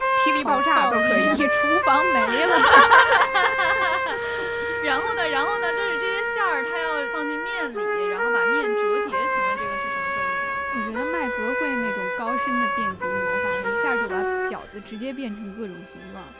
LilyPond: \new Staff \with { instrumentName = "trumpet" } { \time 4/4 \tempo 4 = 132 c''4 cis''4 dis''4 d''4 | c''4 ais'2 c''4~ | c''4 ais'2.~ | ais'1~ |
ais'4 gis'4 ais'4 gis'4 | c''4 cis''2. | b'2. cis''4~ | cis''8 b'4. ais'4 fis'4 | }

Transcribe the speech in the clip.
霹雳爆炸都可以，你厨房没了。然后呢？然后呢？就是这些馅儿，它要放进面里，然后把面折叠。请问这个是什么咒语呢？我觉得麦格会那种高深的变形魔法，一下就把饺子直接变成各种形状。